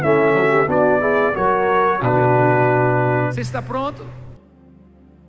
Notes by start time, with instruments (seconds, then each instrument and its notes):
0.00 tuba A3, trombone C#4, horn E4, trumpet E5
0.36 horn F#4
0.50 horn G4
0.66 tuba B3, trombone D4, horn F#4, trumpet D5
1.00 trombone E4, horn G#4
1.33 tuba F#3, trombone F#4, horn A#4, trumpet C#5
1.99 tuba B2, trombone D4, horn F#4, trumpet B4